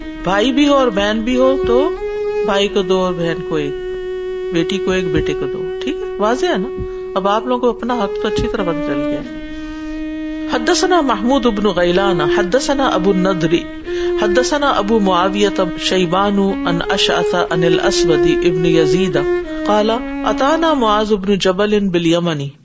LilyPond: \new Staff \with { instrumentName = "viola" } { \time 4/4 \tempo 4 = 91 dis'2 fis'4 gis'4 | fis'1~ | fis'1 | gis'4 d'4 dis'2~ |
dis'2 f'4 dis'4~ | dis'4 f'4 dis'2~ | dis'4 cis'8 gis'4 fis'8 f'4 | fis'4 f'8 dis'8 cis'2 | }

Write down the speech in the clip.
بھائی بھی ہو اور بہن بھی ہو تو بھائی کو دو اور بہن کو ایک۔ بیٹی کو ایک، بیٹے کو دو۔ ٹھیک ہے؟ واضح ہے نا؟ اب آپ لوگوں کو اپنا حق تو اچھی طرح پتہ چل گیا۔ حدثنا محمود ابن غیلان، حدثنا ابو ندری حدثنا ابو معاویت شیبان ان اشعث ان الاسود ابن یزید. قال، اتانا معاذ ابن جبل بالیمن